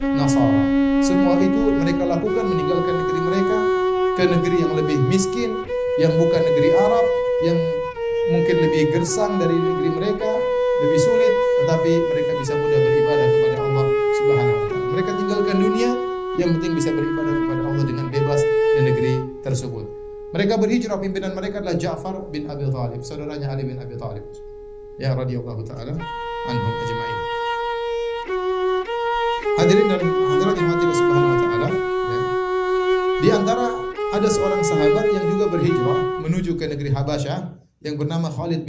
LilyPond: \new Staff \with { instrumentName = "violin" } { \time 4/4 \tempo 4 = 53 cis'2 fis'2~ | fis'4 b'2 ais'4 | fis'4 b'2 a'4 | gis'4 fis'4. e'4. |
a'4 gis'2.~ | gis'2. ais'4~ | ais'4 fis'8 ais'8 gis'8 fis'8 f'4 | fis'2 gis'4. fis'8 | }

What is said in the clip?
Nasara. Semua itu mereka lakukan meninggalkan negeri mereka ke negeri yang lebih miskin, yang bukan negeri Arab, yang mungkin lebih gersang dari negeri mereka, lebih sulit, tetapi mereka bisa mudah beribadah kepada Allah Subhanahu wa taala. Mereka tinggalkan dunia, yang penting bisa beribadah kepada Allah dengan bebas di negeri tersebut. Mereka berhijrah pimpinan mereka adalah Ja'far bin Abi Thalib, saudaranya Ali bin Abi Thalib. ya radhiyallahu taala anhum ajma'in. Hadirin dan hadirat yang Allah Subhanahu wa taala, ya. Di antara ada seorang sahabat yang juga berhijrah menuju ke negeri Habasyah yang bernama Khalid